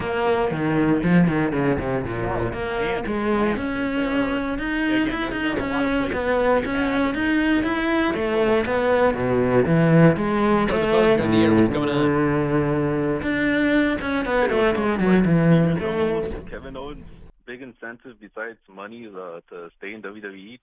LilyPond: \new Staff \with { instrumentName = "cello" } { \time 4/4 \tempo 4 = 118 ais4 dis4 f8 dis8 cis8 c8 | ais,4 ais4 gis4 cis'4~ | cis'4 dis'4 e'8 dis'8 cis'4 | b4 cis'4 dis'4 e'4 |
a4 b4 b,4 e4 | gis4 a4 a,4 d4~ | d2 d'4. cis'8 | b8 a8 gis8 fis8 e4 a4 | }